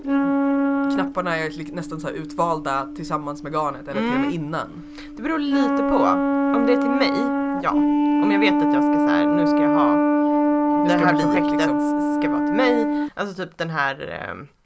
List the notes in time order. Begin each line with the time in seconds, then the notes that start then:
0.00 C#4
1.09 D4
5.43 C#4
7.64 D4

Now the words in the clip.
knapparna är nästan så här utvalda tillsammans med garnet eller till och med Mm. innan. Det beror lite på. Om det är till mig, ja. Om jag vet att jag ska så här, nu ska jag ha det, här bli, projektet liksom. ska vara till mig. Alltså typ den här eh,